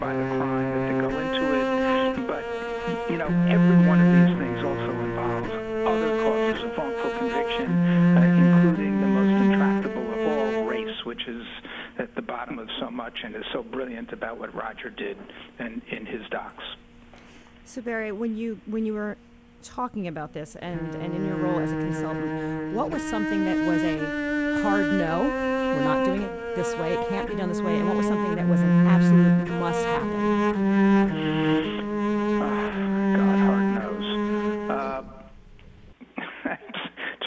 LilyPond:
\new Staff \with { instrumentName = "cello" } { \time 4/4 \tempo 4 = 55 c4 c'4 ais4 f4 | ais,4 a4 ais4 f4 | g4 a4 ais2~ | ais1~ |
ais2. dis4~ | dis4 dis'4 d'4 c'4 | ais4 gis4 f4 ais8 gis8 | g8 dis8 gis4 g4 gis4 | }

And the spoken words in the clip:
by the crime that they go into it, but you know, every one of these things also involves other causes of wrongful conviction, uh, including the most intractable of all, race, which is at the bottom of so much and is so brilliant about what Roger did in, in his docs. So Barry, when you when you were talking about this and and in your role as a consultant, what was something that was a hard no? We're not doing it this way. It can't be done this way. And what was something that was an absolute must happen? God, hard nose. Uh, it's